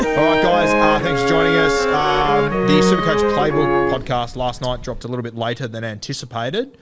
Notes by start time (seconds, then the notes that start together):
0.00 D#4 A#4 G5
0.49 G#3 C5 G#5
1.00 C#4 G#4 C#5 F5
1.77 C4
1.99 A#3 F#4 F#5
2.23 G#3 G#4 F5
2.50 F#3 A#4 D#5
2.98 G#3 G#4
3.21 C5
3.36 F#4
3.49 C#3 F4 G#4 C#5